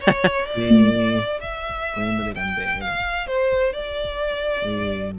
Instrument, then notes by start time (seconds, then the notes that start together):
violin
0.00 C#5
0.46 D5
1.40 E5
2.35 G5
2.80 F5
3.27 C5
3.73 D5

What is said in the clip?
Sí, poniéndole candela. Y...